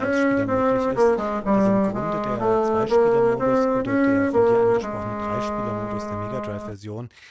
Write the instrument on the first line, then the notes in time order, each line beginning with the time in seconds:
bassoon
0.00 C#4
0.47 C4
0.95 A#3
1.17 G#3
1.45 G3
1.93 G#3
2.38 A3
2.89 A#3
3.38 C4
3.84 C#4
4.32 A#3
4.81 G#3